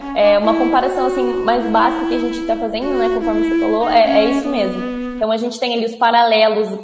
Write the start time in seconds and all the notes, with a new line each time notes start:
0.00 C#4
0.21 D4
0.43 E4
0.79 F#4
1.59 E4
2.82 F#4
3.20 E4
3.81 D#4
4.04 C#4
4.42 B3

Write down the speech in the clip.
É uma comparação assim mais básica que a gente está fazendo, né? Conforme você falou, é, é, isso mesmo. Então a gente tem ali os paralelos,